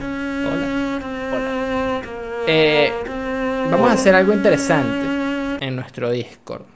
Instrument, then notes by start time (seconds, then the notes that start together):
cello
0.00 C#4
1.01 C4
2.04 A#3
3.06 C4
4.08 C#4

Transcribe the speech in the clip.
hola. Hola. Eh, vamos Hola. a hacer algo interesante en nuestro Discord.